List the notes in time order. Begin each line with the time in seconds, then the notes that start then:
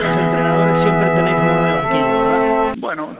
0.00 E3 B3 G#4 E5
1.80 A3 C4 A4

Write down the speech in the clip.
los entrenadores siempre tenéis mono de banquillo, ¿verdad? Bueno,